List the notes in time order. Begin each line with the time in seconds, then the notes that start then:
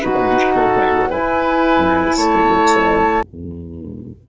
0.00 D#4 F#4 B4 F#5
0.55 A4
1.10 E4 B4 G#5
2.16 A3 C#5 A5